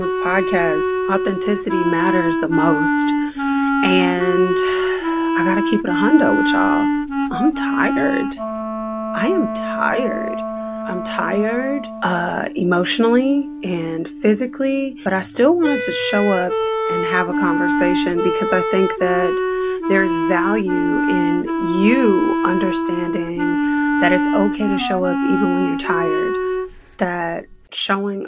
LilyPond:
\new Staff \with { instrumentName = "clarinet" } { \time 4/4 \tempo 4 = 72 fis'2 e'4 d'4 | cis'4 fis'4 e'4 d'4~ | d'8 cis'16 b16 cis'4 a2~ | a2~ a8. d'4~ d'16~ |
d'2~ d'8. b'4 a'16~ | a'8. d'4 a'4 fis'4 e'16~ | e'8. d'4 e'2~ e'16 | d'4. cis'16 b16 cis'4 fis'4 | }